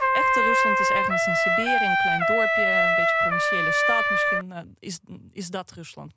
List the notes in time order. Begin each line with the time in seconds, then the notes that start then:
0.00 C5
1.09 E5
1.65 G5
2.20 E5
3.30 D5